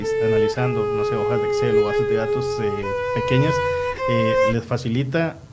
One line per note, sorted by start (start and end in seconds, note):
0.00 0.56 A4
0.56 2.82 G#4
2.82 3.95 B4
3.97 4.54 C5